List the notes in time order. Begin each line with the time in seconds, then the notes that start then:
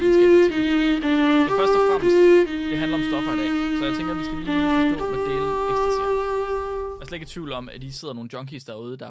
0.00 F4
0.50 D#4
1.02 D4
1.48 G4
2.02 F4
2.45 D#4
4.46 D4
4.99 G4